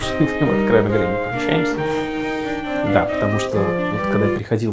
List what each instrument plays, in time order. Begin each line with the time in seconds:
0.00 double bass C4, viola D#4, horn G4, trumpet D#5
0.22 horn G#4
0.43 double bass G3, horn A#4
0.87 double bass G#3, horn C5, trumpet F5
1.31 double bass A#3, viola D4, horn A#4
1.76 double bass D#3, viola D#4, trumpet G5
2.21 double bass D#4
2.44 double bass D4
2.62 double bass C4, viola D4, horn D5
2.85 double bass B3, trumpet F5
3.07 double bass C4, viola D#4, trumpet D#5
3.30 viola G4, horn C5
3.54 double bass F3, viola G#4, trumpet D5
3.76 viola D4
3.94 double bass G3, viola G4, horn B4
4.20 viola F4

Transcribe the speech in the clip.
мы, откровенно говоря, не помещаемся. Да, потому что вот когда я приходил,